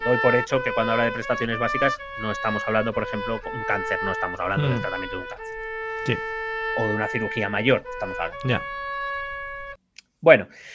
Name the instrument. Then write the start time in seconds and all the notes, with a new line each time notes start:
oboe
0.00 A4
0.49 B4
1.21 C#5
1.51 D5
1.98 C#5
2.92 B4
3.42 A4
4.38 B4
5.37 A4
7.84 B4
8.31 C#5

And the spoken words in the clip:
Doy por hecho que cuando habla de prestaciones básicas, no estamos hablando, por ejemplo, un cáncer, no estamos hablando del tratamiento de un cáncer. Sí. O de una cirugía mayor, estamos hablando. Ya. Bueno,